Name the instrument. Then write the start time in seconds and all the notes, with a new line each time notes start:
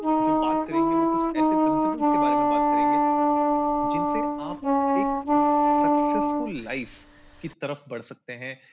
saxophone
0.00 D#4
0.67 E4
1.32 D#4
1.95 D4
4.59 C#4
5.23 D4